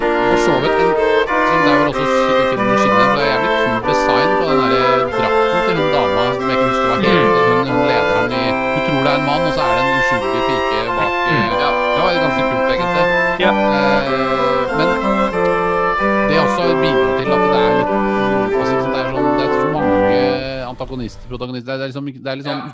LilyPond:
<<
  \new Staff \with { instrumentName = "oboe" } { \time 4/4 \tempo 4 = 94 ais'4. c''8 d''4 dis''4 | d''4 c''4 d''4 e''4 | f''2 e''4 d''4 | f''4 g''2 a''4 |
ais''4 a''4 g''2 | a''4 g''8 f''8 e''4 f''8 e''8 | d''2 c''4 d''8 c''8 | b'4 a'8 b'16 c''16 a'4 g'4 | }
  \new Staff \with { instrumentName = "violin" } { \time 4/4 f'4 g'8 a'8 b'4 c''4 | b'4 a'4 g'2 | c''4 d''4 c''4 a'4 | b'4 c''2.~ |
c''2 d''4 c''4~ | c''4 b'4 c''2~ | c''4 b'4 g'4 a'4 | g'2 fis'4 d'4 | }
  \new Staff \with { instrumentName = "trombone" } { \time 4/4 d'4 dis'4 f'4 g'4~ | g'8 f'8 e'4 d'4 c'8 e'8 | a'4 g'2 f'4 | d'4 e'2 f'4 |
g'4 f'2 e'4 | f'8 e'8 d'4 g'4 c'4 | a'4 g'8 f'8 e'4 d'4~ | d'4 e'4 d'8 c'8 b4 | }
  \new Staff \with { instrumentName = "bassoon" } { \time 4/4 ais4 dis4 dis'8 d'8 c'4 | g4 a4 b4 c'8 b8 | a4 b4 c'4 f4 | d4 c4 c'4 f'4 |
e'4 f'4 b4 c'4 | f4 g4 c'8 b8 a8 g8 | f4 g4 c4 fis4 | g4 c4 d4 g,4 | }
>>